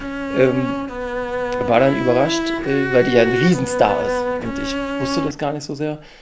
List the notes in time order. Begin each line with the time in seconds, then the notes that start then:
0.00 C#4
0.88 B3
1.74 E4
2.64 F#4
3.52 B3
4.44 C#4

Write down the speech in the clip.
ähm, war dann überrascht, äh, weil die ja ein Riesenstar ist. Und ich wusste das gar nicht so sehr.